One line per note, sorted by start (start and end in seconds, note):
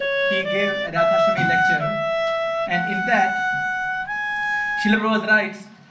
0.00 0.44 C#5
0.44 0.89 D5
0.94 1.36 E5
1.36 1.79 F#5
1.79 2.69 E5
2.71 4.06 F#5
4.06 4.96 G#5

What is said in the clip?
he gave a Radhashtami lecture, and in that, Srila Prabhupada writes,